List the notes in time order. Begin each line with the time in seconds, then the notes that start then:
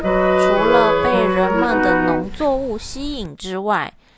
0.00 F#3 F#4 B4 D#5
0.55 E3 G#4 C#5
1.11 F#3 F#4
1.41 A#4
1.53 E4
1.67 B2 D#4 F#4 B4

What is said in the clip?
除了被人们的农作物吸引之外，